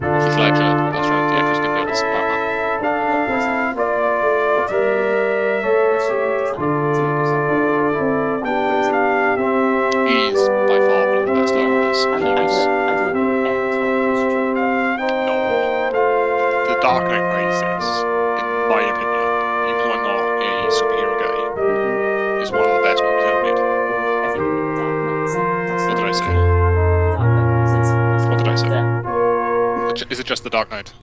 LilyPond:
<<
  \new Staff \with { instrumentName = "trumpet" } { \time 4/4 \tempo 4 = 64 a'4 d''4 e''4 f''4 | d''4 e''2 d''4~ | d''4 g''8 f''8 e''4 d''4 | e''4 f''4 e''4. f''8 |
g''4 f''4 dis''4 d''4~ | d''2. dis''4 | f''8 dis''8 d''4 c''2~ | c''4 ais'2 cis''4 | }
  \new Staff \with { instrumentName = "horn" } { \time 4/4 f'4 a'2. | d''2 cis''4 a'4~ | a'4 g'2.~ | g'1 |
c''2. ais'4~ | ais'1 | c''4. ais'2~ ais'8 | a'4 f'2 ais'4 | }
  \new Staff \with { instrumentName = "trombone" } { \time 4/4 d'4 f'4 e'4 d'8 e'8 | f'4 ais'4 a'8 g'8 f'4~ | f'8 e'8 d'4 c'4 b4 | c'4 d'4 c'2 |
dis'4 f'2.~ | f'2. g'4 | f'2 g'4 f'4~ | f'8 dis'8 cis'2 f'4 | }
  \new Staff \with { instrumentName = "tuba" } { \time 4/4 d4 d'4 cis'4 d'8 c'8 | ais8 a8 g4 a4 d4 | d'8 c'8 b4 c'4 g4 | c'4 b4 c'2~ |
c'8 ais8 a4 f4 ais4~ | ais2 a4 g4 | a4 ais4 dis4 f4 | f,4 ais,2 ais4 | }
>>